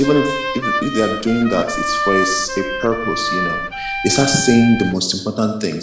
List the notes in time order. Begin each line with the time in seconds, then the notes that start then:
0.02 C5
0.61 D5
0.81 D#5
1.26 F5
1.44 D#5
1.66 D5
2.47 C5
2.91 D5
3.71 G5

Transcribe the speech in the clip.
Even if, if, if they are doing that, it's for a, a purpose. You know, they start saying the most important things.